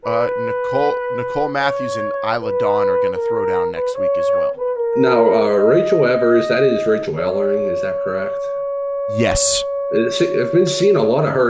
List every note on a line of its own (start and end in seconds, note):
0.03 1.57 B4
1.57 2.36 C#5
2.41 3.14 B4
3.14 3.73 A#4
3.74 3.94 B4
3.94 4.53 C#5
4.57 4.76 B4
4.76 5.50 A#4
5.50 7.08 D#5
7.12 11.43 C#5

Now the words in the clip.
uh, Nicole Nicole Matthews and Isla Dawn are going to throw down next week as well. Now, uh, Rachel Evers, that is Rachel Ellering, is that correct? Yes. I've been seeing a lot of her